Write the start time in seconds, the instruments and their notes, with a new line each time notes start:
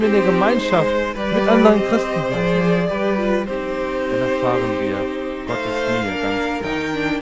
0.00 cello C4, viola D#4, violin G4 C5
0.57 cello G#3, violin C5
1.14 cello G3, viola G4, violin B4 D5
1.72 cello C4, violin C5 D#5
2.30 cello F3, viola G#4, violin D5
2.88 cello G3, viola G4, violin B4
3.17 viola F4
3.45 cello C4, viola D#4, violin G4 C5
5.46 cello A3, violin C5 F5
6.02 cello A#3, viola D4, violin A#4
6.62 cello D#3, viola D#4, violin G5
6.93 viola D4